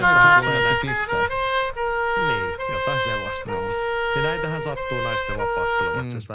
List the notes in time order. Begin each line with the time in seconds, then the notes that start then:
0.01 F4
0.41 A#4
0.86 G#4
1.07 A#4
1.29 C5
1.76 A#4
2.58 C5
3.47 A#4
4.75 C5
5.37 A#4